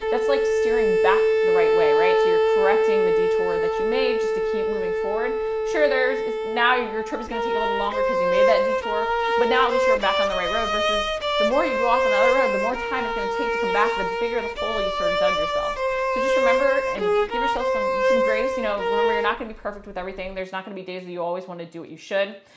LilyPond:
\new Staff \with { instrumentName = "violin" } { \time 4/4 \tempo 4 = 99 a'1~ | a'1~ | a'1 | ais'4 c''4. ais'4. |
c''8 d''8 dis''4. d''8 c''4~ | c''4 ais'2. | d''2 c''2 | gis'8 ais'8 c''2 ais'4 | }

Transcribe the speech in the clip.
That's like steering back the right way, right? So you're correcting the detour that you made just to keep moving forward. Sure, there's now your trip is gonna take a little longer because you made that detour, but now at least you're back on the right road versus the more you go off on the other road, the more time it's going to take to come back, the bigger the hole you sort of dug yourself. So just remember and give yourself some some grace. You know, remember you're not going to be perfect with everything. There's not going to be days that you always want to do what you should,